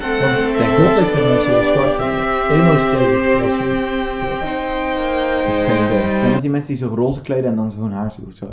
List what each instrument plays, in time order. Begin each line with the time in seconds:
0.00 cello A3, viola C4, violin A4 F#5
0.53 violin E5
0.98 cello B3, viola D4, violin D5
1.47 violin G4
1.99 cello C4, viola C4, violin E5
2.97 violin C5
3.42 violin G5
4.44 viola D#4, violin C5
4.95 cello A#3
5.43 cello G#3
5.90 cello G3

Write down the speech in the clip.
Want Denk gothic zijn de mensen die zich zwart kleden. Emo's kleden zich verrassend kleurrijk. Ik heb geen idee. Zijn dat die mensen die zich roze kleden en dan zo'n haarzoek of zo?